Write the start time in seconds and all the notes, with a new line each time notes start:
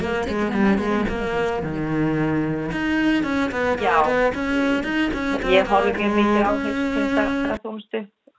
0.00 A#3
0.28 G#3
0.52 G3
0.78 G#3
1.08 A#3
1.62 D#3
2.71 D#4
3.23 C#4
3.51 B3
3.78 A#3
4.04 B3
4.34 C#4
4.83 D#4
5.13 C#4
5.42 C4
5.65 A#3
5.96 G#3
6.45 C#4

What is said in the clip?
hefur tekið það með þér inn í ferðarþjónustuna líka. Já, ég horfi mjög mikið á heilsutengta ferðarþjónustu,